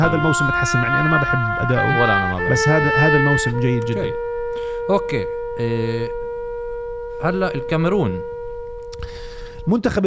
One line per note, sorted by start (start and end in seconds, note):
0.00 1.74 F4
1.74 2.33 G4
2.37 3.52 A4
3.52 9.70 A#4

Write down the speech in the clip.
هذا الموسم متحسن معني. أنا ما بحب أداؤه. ولا أنا ما بحب. بس هذا هذا الموسم جيد جدا. جيد. أوكي. إيه هلا الكاميرون. المنتخب